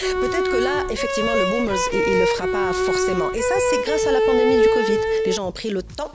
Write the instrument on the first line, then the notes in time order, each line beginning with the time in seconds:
violin
0.01 F#4
0.95 C#5
1.69 B4
1.90 A#4
2.40 F#4
3.37 B4
3.85 A4